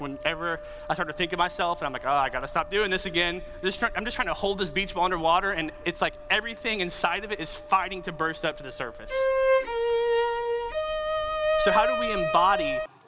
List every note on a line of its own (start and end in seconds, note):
0.00 9.09 D5
9.09 9.63 C5
9.66 10.71 A#4
10.71 12.86 D#5